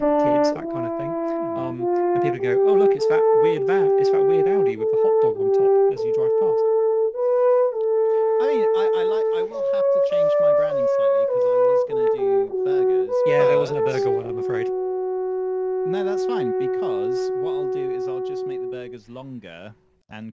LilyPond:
\new Staff \with { instrumentName = "horn" } { \time 4/4 \tempo 4 = 101 d'4 e'2 f'4 | g'4 a'4 g'2 | a'4 g'4 a'2 | b'4 a'2. |
cis''4 d''4 cis''4 b'4 | a'8 g'8 fis'4 b'4 a'8 g'8 | fis'1~ | fis'1 | }